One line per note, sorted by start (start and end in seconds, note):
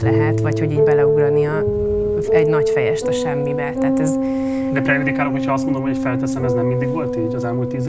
0.00 0.74 A2
0.74 1.49 A3
1.50 2.25 G#3
2.25 3.00 A3
3.01 3.75 B3
3.75 6.37 C4
6.39 7.88 B3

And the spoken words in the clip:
lehet, vagy hogy így beleugrani a, egy nagy fejest a semmibe. Tehát ez De prejudikálok, hogyha azt mondom, hogy felteszem, ez nem mindig volt így az elmúlt tíz